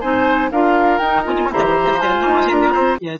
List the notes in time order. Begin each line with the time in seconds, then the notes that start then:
0.00 C4 D#4 C5 G#5
0.51 D4 F4 A#4 F5
0.97 D#4 G5
1.24 F4 G#5
1.49 E4 G4 C5 A#5
1.99 F4 G#5
2.25 D#4
2.48 D4 A#4 A#5
2.72 C4 C5